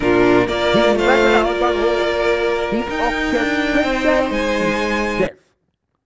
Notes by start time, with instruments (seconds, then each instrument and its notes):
0.00 cello A#2, viola D4, violin F4 A#4
0.46 cello A#3, viola F4, violin A#4 D5
0.95 cello A3, violin C5 F5
1.43 cello A#3, violin A#4 D5
2.89 viola D#4, cello D#4, violin G5
3.35 cello D4
3.82 cello C4, violin C5
4.30 cello G#3, violin G#5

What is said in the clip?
He invited her husband home. He orchestrated his death.